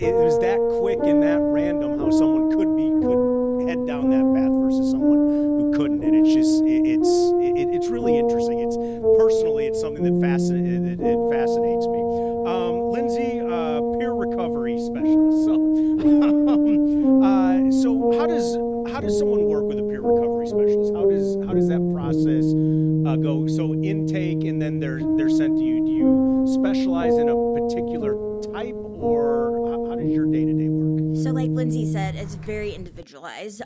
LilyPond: \new Staff \with { instrumentName = "tuba" } { \time 4/4 \tempo 4 = 60 ais4 d'4 dis'4 b4 | c'4 d'4 dis'4 f'4 | ais4 a4 f4 ais4~ | ais2. dis'4 |
d'4 c'4 ais4 gis4 | ais8 gis8 g8 f8 dis2~ | dis4 dis'4 c'4 ais4 | gis4 ais4 dis2 | }